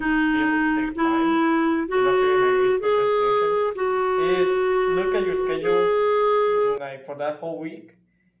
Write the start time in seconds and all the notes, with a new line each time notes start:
0.00 D#4
0.95 E4
1.87 F#4
2.79 G#4
3.75 F#4
5.60 G#4